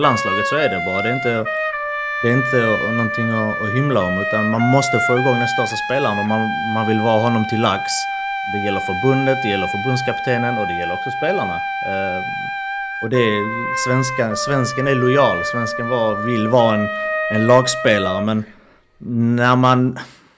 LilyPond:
\new Staff \with { instrumentName = "trumpet" } { \time 4/4 \tempo 4 = 105 cis''4 f''4. dis''8 d''4~ | d''2. dis''4 | f''4 g''4 gis''4 g''4~ | g''1~ |
g''1~ | g''2. c''4~ | c''4 d''2.~ | d''4 dis''2. | }